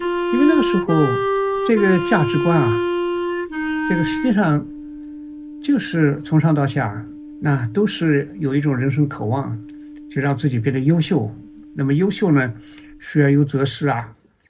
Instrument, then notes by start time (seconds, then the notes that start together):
clarinet
0.00 F4
0.86 G4
1.74 F4
3.49 D#4
4.32 D4